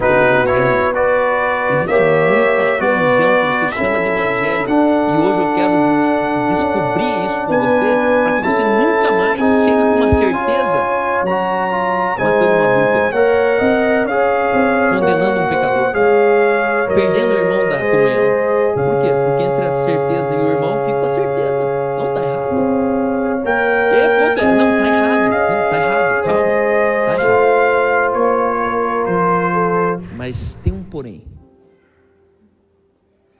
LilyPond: <<
  \new Staff \with { instrumentName = "trumpet" } { \time 4/4 \tempo 4 = 64 b'8 cis''8 d''4 e''4 d''4 | e''4 fis''2. | gis''4 a''4 gis''2 | ais''4 gis''4 fis''4 f''4 |
fis''4 f''4 dis''2 | f''1~ | f''4 g''4 gis''4 f''4 | dis''4 f''4 cis''4 c''4 | }
  \new Staff \with { instrumentName = "horn" } { \time 4/4 fis'4 b'4 cis''4 b'4 | a'1 | b'4 a'4 gis'4 cis''4~ | cis''4 c''4 cis''8 dis''8 cis''4~ |
cis''8 c''8 cis''2 c''4 | cis''1~ | cis''2 dis''4. cis''8 | c''2~ c''8 ais'4 a'8 | }
  \new Staff \with { instrumentName = "trombone" } { \time 4/4 dis'8 e'8 fis'4 g'4 fis'4 | e'4 d'2.~ | d'4 e'4 dis'4 f'4 | fis'8 f'8 dis'4 ais'4 gis'4 |
fis'4 gis'4 ais'4 gis'4~ | gis'1~ | gis'4 ais'4 gis'2~ | gis'4 f'2. | }
  \new Staff \with { instrumentName = "tuba" } { \time 4/4 b2 ais4 b4 | cis'4 d'2 cis'4 | b4 cis'4 c'4 cis'4 | fis4 gis4 ais8 c'8 cis'8 c'8 |
ais4 gis4 fis4 gis4 | cis1 | c'4 ais4 c'4 cis'4 | gis4 a4 ais4 f4 | }
>>